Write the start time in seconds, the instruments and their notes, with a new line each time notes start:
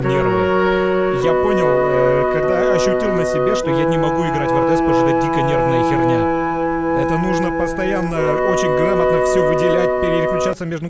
0.00 bassoon F#3, clarinet F#4, oboe A#4, flute C#5
1.20 bassoon B3, oboe B4, flute D#5
2.41 bassoon B2
3.63 bassoon E3, clarinet E4, flute G#5
8.14 bassoon B3, clarinet F#4, flute D#5